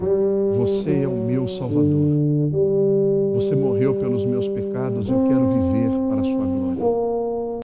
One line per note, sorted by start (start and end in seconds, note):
0.00 0.84 G3
0.86 1.67 F#3
1.67 2.52 D3
2.52 5.05 G3
5.07 6.76 C4
6.79 7.62 A#3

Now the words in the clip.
Você é o meu Salvador. Você morreu pelos meus pecados, eu quero viver para a sua glória.